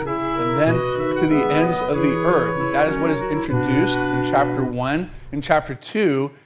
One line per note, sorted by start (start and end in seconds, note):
0.00 0.62 C#3
0.00 0.66 E4
0.00 0.36 G#4
0.00 0.67 E5
0.36 0.66 A#4
0.65 0.95 B2
0.65 1.28 F#4
0.65 2.84 B4
0.65 0.98 D#5
0.95 1.26 D#3
0.95 1.14 E5
1.15 1.30 F#5
1.29 1.60 G#3
1.29 1.91 B3
1.29 1.61 E5
1.60 1.91 F#3
1.60 1.92 D#5
1.92 2.55 E3
1.92 2.54 G#4
1.92 3.48 C#5
2.55 2.84 C#3
2.55 2.85 E4
2.84 3.47 F#3
2.84 3.16 C#4
2.84 3.47 A#4
3.17 3.32 F#4
3.32 3.48 E4
3.48 4.75 B2
3.48 4.74 D4
3.48 4.74 F#4
3.48 4.73 B4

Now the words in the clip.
And then to the ends of the earth. If that is what is introduced in chapter 1, in chapter 2,